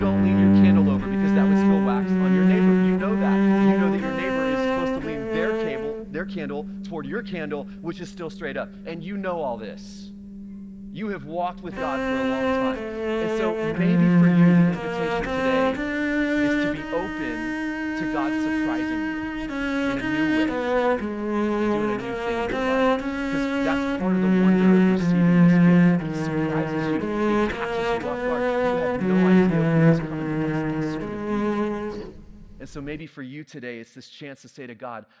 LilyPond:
\new Staff \with { instrumentName = "cello" } { \time 4/4 \tempo 4 = 60 g,4 g4 fis4 g4 | c'4 a4 g2~ | g2.~ g8. c'16~ | c'8. a4 f4 ais8 c'8 d'16~ |
d'8. dis'2~ dis'8. cis'8 | dis'8 b8 gis4 ais8 c'8 cis'4 | fis4 f4 dis4 gis8 ais8 | b4 fis8 e8 dis4 gis4 | }